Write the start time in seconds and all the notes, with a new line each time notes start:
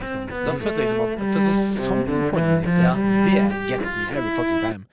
0.00 C4
0.30 B3
0.60 A3
1.17 G3
1.78 C3
2.07 D3
2.33 E3
2.65 F3
2.93 G3
3.50 G4
3.84 F4
4.14 E4